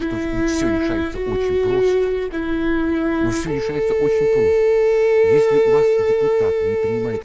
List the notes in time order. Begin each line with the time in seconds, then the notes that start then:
0.00 E4
1.13 F#4
2.32 E4
3.46 A4